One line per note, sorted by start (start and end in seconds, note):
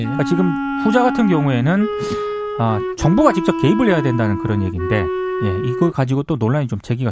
0.00 1.75 C#4
1.75 2.64 G#4
2.64 2.94 F#4
2.98 4.74 E4
4.74 5.92 F#4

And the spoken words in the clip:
그러니까 지금 후자 같은 경우에는 아, 정부가 직접 개입을 해야 된다는 그런 얘기인데 예, 이걸 가지고 또 논란이 좀 제기가